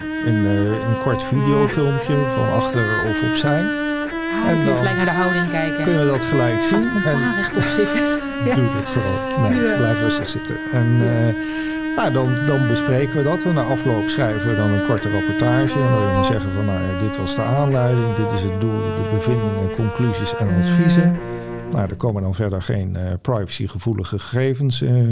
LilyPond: \new Staff \with { instrumentName = "cello" } { \time 4/4 \tempo 4 = 88 dis'4 c'4 gis8 ais8 c'4 | f'8 dis'8 d'4 e'4 f'4 | d'4 e'4 f'4 d'4 | cis'4 c'4 d'4 dis'4~ |
dis'2 d'4 dis'4~ | dis'4 d'4 dis'4 c'4 | cis'2 ais4 a4~ | a4 ais4 f4 ais,4 | }